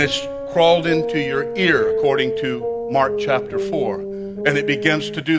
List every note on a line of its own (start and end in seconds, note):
0.02 0.86 C#4
0.86 1.73 A#3
1.74 2.60 A3
2.60 3.02 A#3
3.02 3.46 G#3
3.50 4.35 G3
4.35 5.22 G#3